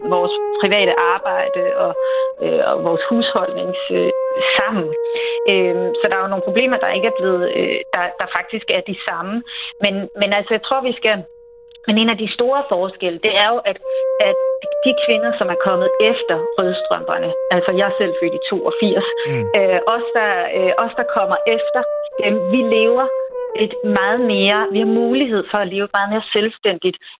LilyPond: \new Staff \with { instrumentName = "horn" } { \time 4/4 \tempo 4 = 76 gis'4 ais'8 cis''4 c''8 cis''4~ | cis''4 c''4 ais'2 | c''2 ais'2~ | ais'1~ |
ais'4. c''4 d''4 c''8~ | c''8 ais'8 dis''8 c''2 ais'8~ | ais'2 c''8 d''4. | c''4. b'16 a'16 b'4 g'4 | }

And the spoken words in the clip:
vores private arbejde og, øh, og vores husholdning øh, sammen. Øh, så der er jo nogle problemer, der ikke er blevet, øh, der, der faktisk er de samme. Men, men altså, jeg tror, vi skal men en af de store forskelle, det er jo, at, at de kvinder, som er kommet efter rødstrømperne, altså jeg er selv født i 82, mm. øh, os, der, øh, os, der kommer efter dem, vi lever et meget mere, vi har mulighed for at leve et meget mere selvstændigt